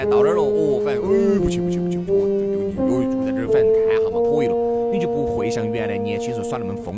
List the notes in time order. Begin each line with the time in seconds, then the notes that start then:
0.00 G#3
1.04 G3
1.38 F3
2.06 G3
2.76 C4
3.46 A3
4.11 A#3